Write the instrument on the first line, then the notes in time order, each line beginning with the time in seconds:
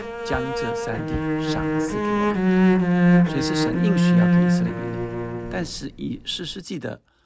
cello
0.00 A#3
0.97 D#3
1.90 G#3
2.35 F#3
2.80 F3
3.27 D#3
3.74 F3
4.68 A#2